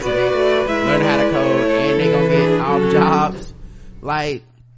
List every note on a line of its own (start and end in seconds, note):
0.00 0.32 B3
0.00 0.66 F#4
0.00 1.65 B4
0.00 0.67 D5
0.32 0.65 A3
0.66 1.32 G#3
0.66 2.32 E4
0.66 1.00 E5
1.00 1.33 D5
1.32 1.97 A3
1.32 1.98 C#5
1.66 2.31 A4
1.97 2.63 E3
1.97 2.64 B4
2.31 2.63 D4
2.31 2.64 G#4
2.63 3.33 F#3
2.63 3.29 C#4
2.63 3.31 F#4
2.63 3.30 A4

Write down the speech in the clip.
So they learn how to code and they gonna get all the jobs. Like